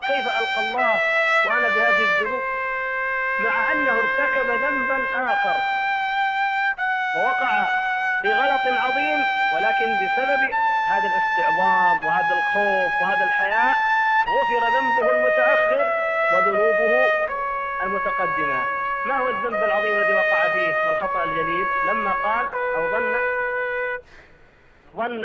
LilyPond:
\new Staff \with { instrumentName = "trumpet" } { \time 4/4 \tempo 4 = 80 g''4 e''4 d''4 c''4~ | c''2. g''4~ | g''4 fis''2 g''4~ | g''2 a''2 |
gis''2 a''4 ais''4 | dis''4 e''4 dis''4 cis''4~ | cis''2 dis''2 | cis''2 b'2 | }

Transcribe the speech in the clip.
كيف ألقى الله وأنا بهذه الذنوب مع أنه ارتكب ذنبا آخر ووقع في غلط عظيم ولكن بسبب هذا الاستعظام وهذا الخوف وهذا الحياء غفر ذنبه المتأخر وذنوبه المتقدمة. ما هو الذنب العظيم الذي وقع فيه والخطأ الجليل؟ لما قال أو ظن ظن